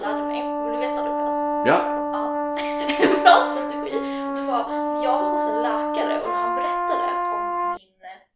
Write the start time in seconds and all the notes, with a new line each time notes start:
0.00 D4
3.89 C#4
4.67 D4
6.24 F4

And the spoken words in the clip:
lärde mig, vill du veta Lukas? Ja. Ja. En bra strategi, det var när jag var hos en läkare och när han berättade om.